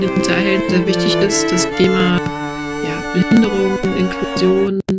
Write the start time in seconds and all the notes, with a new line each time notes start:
0.00 C3 E4 G4 C5
0.44 A3 A4
0.67 G3
0.85 F3 F4 D5
1.08 E3
1.27 D3 E4 E5
1.51 C#3
1.69 D3 D4 F5
2.12 F#5
2.99 D4
3.42 B3 B4
3.83 A#3 C#4 C#5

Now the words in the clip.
den Sozialhelden sehr wichtig ist, das Thema ja, Behinderung, Inklusion,